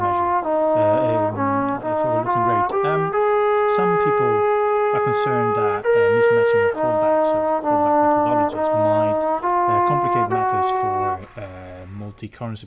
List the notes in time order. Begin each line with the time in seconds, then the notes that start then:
0.00 F4
0.43 D#4
1.36 C#4
1.80 D#4
2.25 F4
2.71 G4
3.12 G#4
5.83 A#4
6.74 D#4
7.62 D4
8.52 D#4
9.42 F4
10.30 F#4